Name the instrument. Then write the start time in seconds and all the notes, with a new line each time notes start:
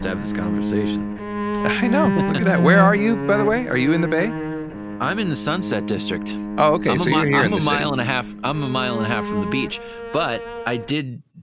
cello
0.00 G#2
1.18 G#3
1.76 G3
2.35 F3
2.95 C#3
3.51 D#3
4.73 G#2
8.53 G#3
9.70 A#3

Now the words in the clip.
to have this conversation I know. Look at that. Where are you, by the way? Are you in the Bay? I'm in the Sunset District. Oh, okay. I'm so a, you're here I'm a mile city. and a half. I'm a mile and a half from the beach. But I did